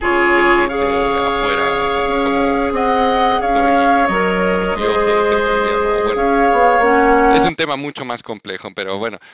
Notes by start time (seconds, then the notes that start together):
0.00 C#3 F4 G#4 C#5
0.68 G#4 C#5 F5
2.07 C#4
2.71 C4 D#5 F#5
3.41 C#4 C#5 F5
4.07 F#3 A#4 D#5
4.74 G#3 G#4 C5
6.15 C#4 C#5 F5
6.52 B3
6.78 A#3 C#4 F#5